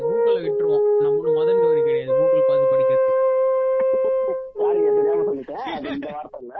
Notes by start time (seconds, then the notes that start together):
0.00 A#4
0.43 G#4
1.23 A#4
2.06 C5
4.55 G#4